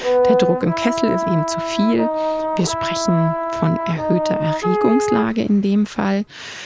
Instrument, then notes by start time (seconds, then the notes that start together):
trombone
0.00 B3
0.66 E4
1.97 D#4
2.66 E4
3.97 D#4
4.62 G#4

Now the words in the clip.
Der Druck im Kessel ist eben zu viel. Wir sprechen von erhöhter Erregungslage in dem Fall.